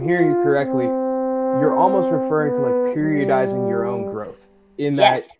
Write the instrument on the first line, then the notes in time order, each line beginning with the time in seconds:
horn
0.00 F4
0.57 C4
2.37 B3
3.00 G3